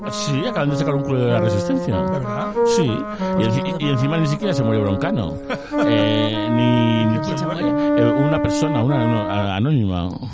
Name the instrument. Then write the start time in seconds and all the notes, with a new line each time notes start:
bassoon
0.00 G#3
0.64 C#3
1.27 F3
1.89 F#3
2.22 G#3
2.53 A#3
2.85 G#3
3.18 F#3
3.80 G#3
4.39 C#3
5.70 D4
6.31 D#4
7.59 D4
8.87 D#4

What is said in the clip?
Sí, acaban de sacar un club de la Resistencia. ¿De verdad? Sí, Pues y, encima ni siquiera se muere Broncano. Eh, ni, ni- ¿Quién se muere? eh, una persona, una, una anónima.